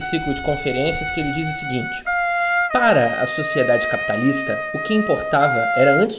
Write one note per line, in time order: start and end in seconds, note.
0.00 2.02 F#5
2.05 2.69 F5
2.69 5.39 D#5
5.39 6.07 F5